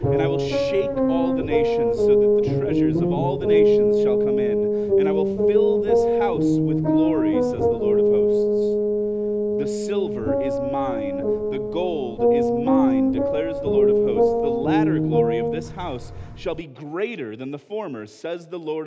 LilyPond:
\new Staff \with { instrumentName = "tuba" } { \time 4/4 \tempo 4 = 123 cis4 cis'4 c'4 ais4 | gis4 cis8 dis8 f8 cis8 gis4~ | gis2 g4 gis4 | ais4 dis4 dis'4 b8 ais8 |
gis1~ | gis4 cis'2 gis4~ | gis4 ais4 c'4 cis'4 | gis4 ais4 dis4 ais4 | }